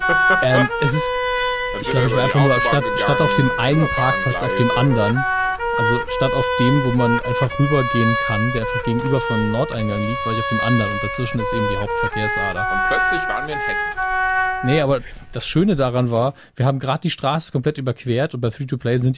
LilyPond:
\new Staff \with { instrumentName = "oboe" } { \time 4/4 \tempo 4 = 129 fis'4 gis'8 ais'8 b'2 | ais'8 b'8 cis''4 b'2 | cis''4. b'4 ais'8 fis'4 | ais'4 b'2 ais'8 b'8 |
cis''2~ cis''8 b'8 ais'4~ | ais'4 cis''2.~ | cis''8 b'4 ais'8 gis'4 fis'4~ | fis'4 gis'4 fis'2 | }